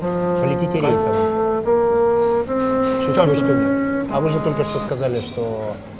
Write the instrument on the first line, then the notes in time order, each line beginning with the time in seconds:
bassoon
0.00 F3
0.81 A3
1.64 A#3
2.46 C4
3.23 C#4
4.09 G#3